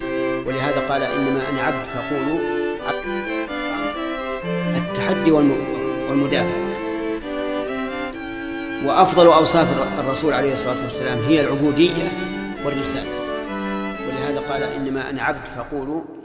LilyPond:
<<
  \new Staff \with { instrumentName = "violin" } { \time 4/4 \tempo 4 = 129 c''4 e''4 g''4 e''4 | a''2 g''4. f''8~ | f''8 e''4 d''2 c''8~ | c''2.~ c''8 d''8~ |
d''8 e''8 f''8 g''2 f''8~ | f''4. e''8 d''8 e''4 d''8~ | d''4 fis''2 e''4 | d''4 e''2 fis''4 | }
  \new Staff \with { instrumentName = "violin" } { \time 4/4 g'4 c''4 d''4 c''4 | e''4 a'4 d''8 b'8 c''8 d''8~ | d''4 c''4. b'4 g'8~ | g'4. a'2 g'8~ |
g'4. a'2~ a'8~ | a'1~ | a'2.~ a'8 g'8 | fis'4 b'4 a'2 | }
  \new Staff \with { instrumentName = "viola" } { \time 4/4 e'4 g'2.~ | g'8 e'8 f'4 g'8 f'8 e'8 d'8~ | d'8 e'8 g'8 a'8 d'8 g'8 f'8 e'8~ | e'4. f'4 e'4 d'8~ |
d'8 c'8 d'8 e'2~ e'8~ | e'8 d'2 cis'4 a8~ | a4 d'2 cis'4 | d'2 cis'4 a4 | }
  \new Staff \with { instrumentName = "cello" } { \time 4/4 c4 c'4 b4 c'4 | cis'4 d'4 b8 g8 a8 b8 | gis8 c'4 f4 g4 c8~ | c4. f8 g8 a4 b8~ |
b8 c'4 cis'2 d'8~ | d'8 f8 g8 a2 d8~ | d8 cis8 d8 e8 fis8 g8 a4 | b8 a8 g4 a4 d4 | }
>>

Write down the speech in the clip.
ولهذا قال إنما أنا عبد فقولوا عبد. هذا في مقام التحدي والمدافع. وأفضل أوصاف الرسول عليه الصلاة والسلام هي العبودية والرسالة. ولهذا قال إنما أنا عبد فقولوا